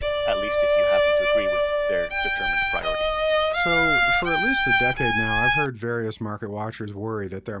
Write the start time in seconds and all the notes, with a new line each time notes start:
0.01 D5
2.10 G5
2.83 D#5
3.53 F5
4.24 G5
4.96 G#5